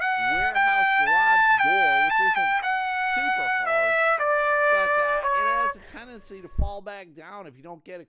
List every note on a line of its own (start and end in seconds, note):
0.00 0.52 F#5
0.54 1.06 G5
1.06 1.58 A5
1.58 2.10 G5
2.10 2.35 A5
2.35 2.61 G5
2.62 3.66 F#5
3.66 4.18 E5
4.19 5.22 D5
5.22 5.74 C#5